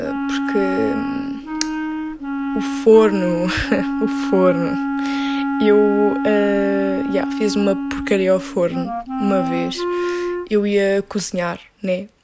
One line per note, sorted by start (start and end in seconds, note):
0.00 1.43 C#4
1.43 2.15 D#4
2.19 2.87 C#4
2.87 3.59 D#4
3.59 8.65 C#4
8.68 8.84 C4
8.84 9.02 A#3
9.06 9.74 C4
9.74 10.47 F4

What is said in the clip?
porque um, o forno, o forno, eu yeah, fiz uma porcaria ao forno uma vez. Eu ia cozinhar, né?